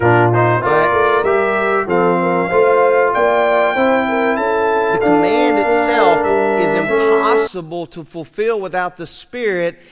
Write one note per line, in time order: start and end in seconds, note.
0.00 0.61 A#2
0.00 0.33 D4
0.00 0.61 F4
0.00 0.31 A#4
0.33 0.61 D#4
0.33 0.64 C5
0.61 0.93 A#3
0.61 1.24 F4
0.61 1.86 A#4
0.61 1.24 D5
0.93 1.23 A3
1.23 1.85 G3
1.23 1.88 G4
1.23 1.86 E5
1.86 2.49 F3
1.86 2.50 C4
1.86 2.17 A4
1.86 3.14 F5
2.21 2.48 A#4
2.48 3.14 A3
2.48 3.76 F4
2.48 3.11 C5
3.13 3.75 A#3
3.13 3.74 D5
3.13 4.36 G5
3.74 4.37 C4
3.74 5.01 E4
3.74 4.05 C5
4.08 4.37 A#4
4.36 4.99 C#4
4.36 5.61 A4
4.36 4.99 A5
5.00 6.87 D4
5.00 5.64 D4
5.00 6.23 F5
5.61 5.94 A#3
5.61 6.86 A#4
5.94 6.24 A3
6.23 6.86 G3
6.23 7.47 E5
6.86 7.47 A3
6.86 7.47 C#4
6.86 7.47 A4